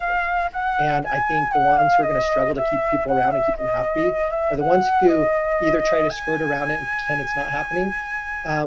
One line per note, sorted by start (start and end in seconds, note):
0.00 0.51 F5
0.52 1.03 F#5
1.04 1.52 G#5
1.52 1.77 F#5
1.77 2.02 F5
2.02 2.53 D#5
2.56 3.07 E5
3.07 3.31 F#5
3.31 3.56 E5
3.56 4.30 D#5
4.30 4.56 E5
4.59 5.07 F#5
5.07 6.09 D#5
6.09 8.63 G#5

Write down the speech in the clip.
gig. And I think the ones who are going to struggle to keep people around and keep them happy are the ones who either try to skirt around it and pretend it's not happening, uh,